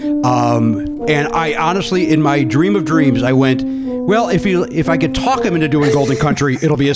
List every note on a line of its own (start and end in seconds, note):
0.00 0.97 D4
0.99 1.94 A#3
1.94 2.91 D#4
2.91 3.84 C4
3.84 4.81 B3
4.84 5.32 C4
5.34 5.80 A#3
5.80 6.28 A3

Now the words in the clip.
Um, and I honestly, in my dream of dreams, I went, well, if you, if I could talk him into doing Golden Country, it'll be a